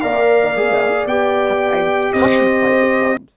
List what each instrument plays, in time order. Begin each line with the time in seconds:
0.00 tuba A#3, trombone A#4, horn D5, trumpet F5
0.55 trombone G#4
1.06 tuba B3, trombone G4, trumpet G5
2.12 tuba C4, horn C5, trumpet D#5